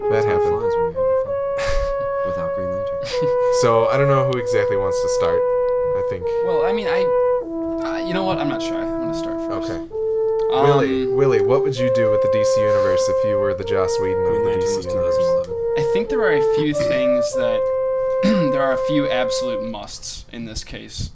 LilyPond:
\new Staff \with { instrumentName = "horn" } { \time 4/4 \tempo 4 = 97 gis'4 ais'8 c''8 cis''2~ | cis''4 b'4 cis''4 b'4~ | b'2 ais'4 b'4 | e'1 |
a'4. g'4. c''4~ | c''2 ais'2 | c''4 ais'4 a'4 d''4 | c''1 | }